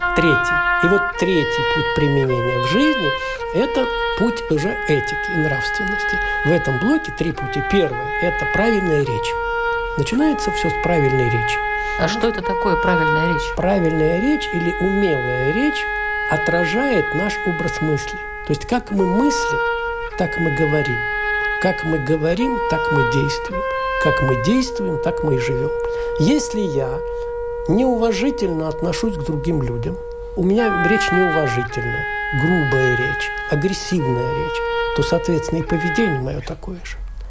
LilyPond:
\new Staff \with { instrumentName = "oboe" } { \time 4/4 \tempo 4 = 53 f'4 ais'4 c''4 ais'4 | gis'2~ gis'8 g'8 gis'4 | ais'4 gis'2 ais'4 | gis'1~ |
gis'8. ais'4 gis'2 ais'16~ | ais'8. c''4 ais'2~ ais'16~ | ais'2. g'4 | gis'2 ais'4. gis'8 | }